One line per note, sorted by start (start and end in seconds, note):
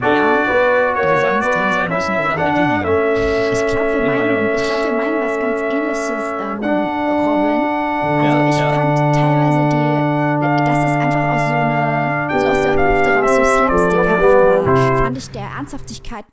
0.01 0.49 D4
0.01 1.90 F#4
0.01 0.46 A4
0.01 0.95 D5
0.46 0.96 B3
0.46 0.94 B4
0.94 1.42 A#3
0.94 1.42 C#5
0.94 1.40 C#5
1.40 1.87 B3
1.40 1.88 B4
1.40 1.88 D5
1.87 2.35 C#4
1.87 2.36 E4
1.87 12.28 A4
1.87 2.37 E5
2.36 2.83 D4
2.36 2.82 D4
2.36 2.84 F#5
2.82 6.60 A3
2.82 6.62 C#4
2.82 6.61 E5
6.61 8.01 D4
6.61 13.21 D4
6.61 10.39 F#5
8.01 12.27 D3
10.41 12.29 F5
12.29 13.25 B3
12.29 13.70 G4
12.29 12.76 G5
12.76 13.22 F5
13.21 13.92 C4
13.21 13.70 C4
13.21 13.68 E5
13.68 14.17 F3
13.68 14.17 A4
13.68 14.62 D5
13.93 14.05 B3
14.06 14.18 A3
14.17 14.64 G3
14.17 14.64 B3
14.17 15.14 G4
14.64 15.12 C3
14.64 15.12 E4
14.64 15.13 C5